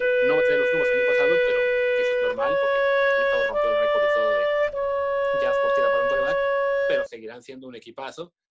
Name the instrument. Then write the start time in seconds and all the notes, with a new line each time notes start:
clarinet
0.00 B4
2.36 C#5
3.52 D5
4.72 C#5